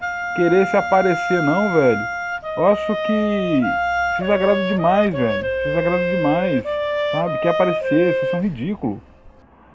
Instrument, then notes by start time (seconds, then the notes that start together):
clarinet
0.00 F5
2.42 D#5
3.61 F5
4.21 C#5
4.78 D#5
5.12 C#5
5.42 C5
6.64 D5
7.24 D#5
7.81 C5